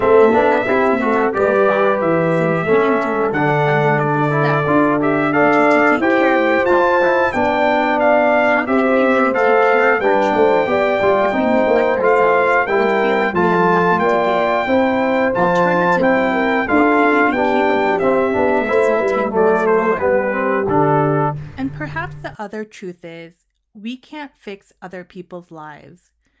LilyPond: <<
  \new Staff \with { instrumentName = "trumpet" } { \time 4/4 \tempo 4 = 90 e''2 d''4 e''4~ | e''4 fis''4 d''4. e''8 | f''4 g''4 a''4 g''4 | f''4 e''4 f''4 g''4~ |
g''2 f''4 g''4 | a''4 g''2 a''4 | g''4 f''4 g''4 e''4~ | e''4 d''8 c''8 b'4 a'4 | }
  \new Staff \with { instrumentName = "horn" } { \time 4/4 a'4 g'8 a'8 b'2 | a'1 | d''4 c''2 d''4~ | d''4 c''2 b'8 c''8 |
d''4 c''2 ais'4 | a'4 d''4 c''2~ | c''8 ais'8 a'4 g'2 | c''8 b'8 a'4 g'2 | }
  \new Staff \with { instrumentName = "trombone" } { \time 4/4 c'8 d'8 e'8 fis'8 g'2 | cis'4 d'4. e'8 f'8 g'8 | a'4 g'4 f'8 e'8 d'4~ | d'4 g'4 a'4 d'4 |
g'8 f'8 dis'4 f'4 e'4 | f'2 e'4 f'4 | e'4 f'4 d'4 c'8 d'8 | e'4 a4 b8 c'8 d'4 | }
  \new Staff \with { instrumentName = "tuba" } { \time 4/4 a8 b8 c'4 g4 e4 | a4 d2 d'4~ | d'4 e'4 f'4 b4~ | b4 c'4 a4 g8 a8 |
b8 g8 c'8 ais8 a4 g4 | f4 ais4 c'4 f4 | c'4 d'4 b4 c'8 b8 | a8 g8 fis4 g4 d4 | }
>>